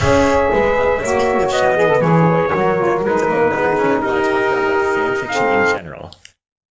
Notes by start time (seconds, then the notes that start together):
0.00 C#4 G#4 C#5 E5
0.52 G#3 B4
0.99 A#3 F#4 C#5
1.50 B3 D#5
1.76 G#4 B4
1.87 A4
2.00 E3 G#4 C#5
2.50 F#3 F#4 A#4
2.76 F4
3.04 G#3 D#4 B4
3.28 A#3
3.53 B3 G#4
3.78 C#4
4.00 D#4 G4 A#4
5.27 C4 A4 F5